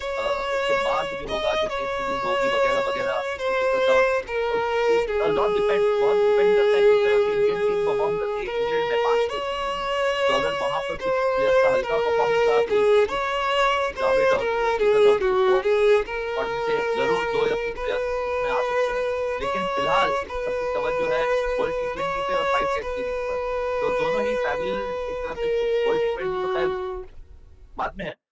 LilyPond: \new Staff \with { instrumentName = "violin" } { \time 4/4 \tempo 4 = 71 cis''4. dis''8 cis''2 | c''4 ais'4 gis'2~ | gis'2 ais'4 cis''4~ | cis''4 c''4 ais'4 gis'8 cis''8~ |
cis''8 c''8 ais'8 gis'8 fis'8 gis'8 ais'4~ | ais'4 b'2 cis''4 | b'2 cis''4 b'4~ | b'2 ais'4 fis'4 | }